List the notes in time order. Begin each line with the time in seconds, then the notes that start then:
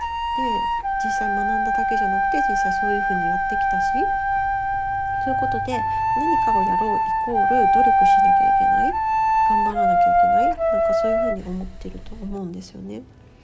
0.00 A#5
0.82 G5
5.70 A5
7.31 G5
8.91 A5
9.73 F5
10.56 E5